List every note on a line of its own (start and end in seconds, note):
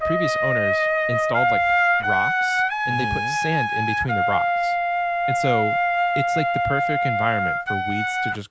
0.00 1.34 D#5
1.34 2.02 F5
2.02 2.70 F#5
2.70 4.06 G#5
4.08 7.65 F5
7.66 8.34 F#5